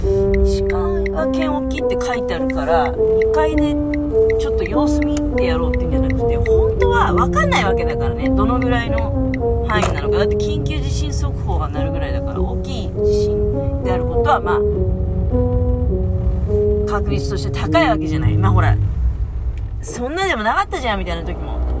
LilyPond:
\new Staff \with { instrumentName = "tuba" } { \time 4/4 \tempo 4 = 102 g2 c'4 b4 | c'8 b8 a4 d'4 a4 | d'4 b4 c'8 ais8 a8 g8 | f4 ais4 c'4 cis'8 c'8 |
ais8 fis8 gis4 cis2 | cis'4 fis4 gis4 cis'8 b8 | ais8 gis8 fis4 b4 fis4 | gis4 cis4 dis4 gis,4 | }